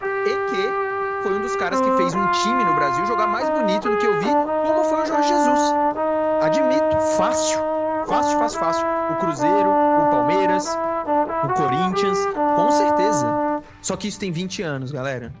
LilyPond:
\new Staff \with { instrumentName = "trombone" } { \time 4/4 \tempo 4 = 141 g'1 | c'4 f'2. | dis'4 gis'4 d'8 dis'4. | d'2 dis'2~ |
dis'2. d'4 | e'2 d'2~ | d'4 e'4 d'8 e'8 fis'4 | g'4 d'2. | }